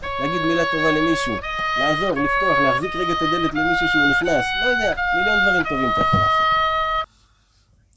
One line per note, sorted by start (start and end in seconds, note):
0.02 1.41 C#5
1.41 2.12 D#5
2.15 2.81 C#5
2.81 3.52 D#5
3.55 4.24 F5
4.24 4.95 F#5
4.96 5.64 F5
5.64 7.04 D#5